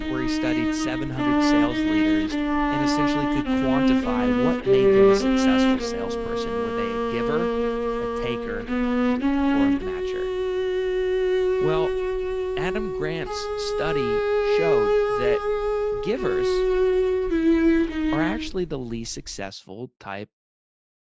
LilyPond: \new Staff \with { instrumentName = "viola" } { \time 4/4 \tempo 4 = 104 dis'2 d'4 dis'4 | d'2 c'4 b4 | g4 c'4 ais2~ | ais2. b4 |
cis'4 fis'2.~ | fis'2. gis'4~ | gis'1 | fis'2 e'4 dis'4 | }